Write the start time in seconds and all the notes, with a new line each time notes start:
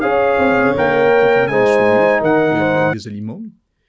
0.00 C#4 G#4 C#5 F5
0.38 C4
0.76 A#3 A#4 G5
1.47 G#3 D#4 C5 G#5
2.20 D#3 A#4 F#5
2.58 C5